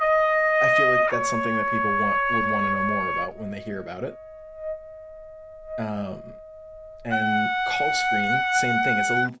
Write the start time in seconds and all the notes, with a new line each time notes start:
0.00 D#5
1.11 C#5
3.29 D#5
7.10 F#5